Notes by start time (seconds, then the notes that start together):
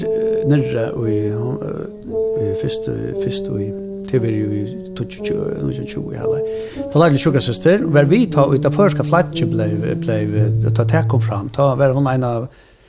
0.00 A3
1.01 G#3
2.10 A3
3.12 G3
4.15 F#3
5.17 G#3
6.20 A3
6.75 C#4
7.26 F#3
7.77 E3
8.28 D3
9.32 E3
10.34 A2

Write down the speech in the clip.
nirre og i, i første, første i det TV i 2020 eller. Ta lærte sjukrasøster og var vi ta ut av første flatje ble, ble ta tek kom fram. Ta var hon en av